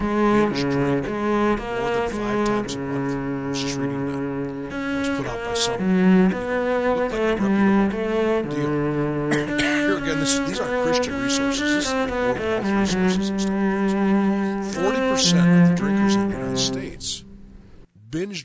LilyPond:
\new Staff \with { instrumentName = "cello" } { \time 4/4 \tempo 4 = 114 gis4 cis4 gis4 ais4 | gis4 cis2.~ | cis4 cis'4 ais4 fis4 | b4. a8 g4 a4 |
d2 d'4 cis'4 | b4 cis'4 d'8 c'8 b8 a8 | g8 fis8 g2. | c'4 f4 g4 c4 | }